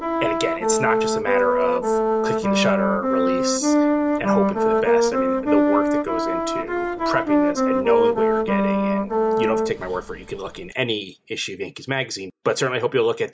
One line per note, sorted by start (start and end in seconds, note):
0.00 0.60 E4
0.60 1.20 A3
1.24 1.80 B3
1.80 2.41 A3
2.42 3.00 G3
3.00 3.60 C4
3.60 4.21 D4
4.23 4.53 G3
4.53 4.83 A3
4.83 5.11 A#3
5.11 5.42 C4
5.44 6.05 D4
6.05 6.66 E4
6.66 6.97 F4
6.98 7.26 E4
7.26 7.55 D4
7.55 7.83 C4
7.83 8.14 A#3
8.14 8.44 A3
8.46 9.07 G3
9.09 9.69 A3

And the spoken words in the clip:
And again, it's not just a matter of clicking the shutter, release, and hoping for the best. I mean, the work that goes into prepping this and knowing what you're getting and you don't have to take my word for it. You can look in any issue of Yankees Magazine, but certainly hope you'll look at